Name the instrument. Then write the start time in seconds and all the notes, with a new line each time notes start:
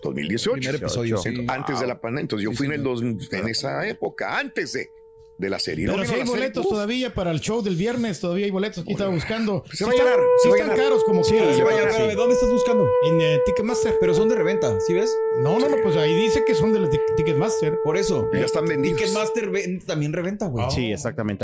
horn
0.00 A4
9.89 B4
10.65 A4
12.14 B4
13.67 A4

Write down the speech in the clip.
2018. Primer episodio, sí. Antes de la pandemia. Entonces yo Sí, fui en, el dos, en esa época, antes de, de la serie. Pero No si hay serie, boletos todavía para el show del viernes, todavía hay boletos. Aquí estaba buscando. Se va a llenar, sí están caros como Sí, que- se va a Espérame, llenar. espérame, ¿dónde estás buscando? en eh, Ticketmaster. Pero son de reventa, ¿sí ves? No, no, no, pues ahí dice que son de Ticketmaster. Por eso. Ya están vendidos. Ticketmaster ven- también reventa, güey. Oh. Sí, exactamente.